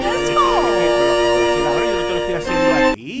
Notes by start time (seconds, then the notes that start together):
0.00 A#3 F4 D5 A#5
2.43 C4 D#4 C5 A5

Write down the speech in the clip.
eso. pues lo acabo de hacer ahora, yo no te lo estoy haciendo a ti.